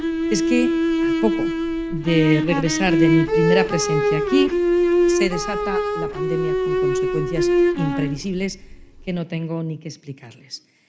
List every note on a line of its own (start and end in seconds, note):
0.00 2.04 E4
2.06 2.47 D#4
2.47 2.64 C#4
2.64 2.84 D#4
2.87 3.27 E4
3.27 3.68 A4
3.69 4.27 G#4
4.27 4.47 F#4
4.50 5.30 F4
5.30 6.12 G#4
6.14 7.36 F#4
7.36 7.75 F4
7.75 8.16 C#4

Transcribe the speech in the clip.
es que al poco de regresar de mi primera presencia aquí, se desata la pandemia con consecuencias imprevisibles que no tengo ni que explicarles.